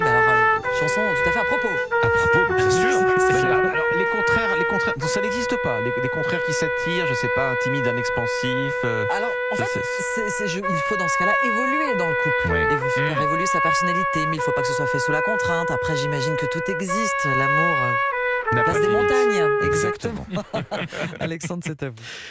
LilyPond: \new Staff \with { instrumentName = "trumpet" } { \time 4/4 \tempo 4 = 96 a'4 b'2 ais'4 | fis'2 ais'2 | b'1~ | b'1~ |
b'4 cis''2 b'4 | a'8 b'8 cis''2 b'4~ | b'2. cis''4~ | cis''4 b'8 a'8 gis'2 | }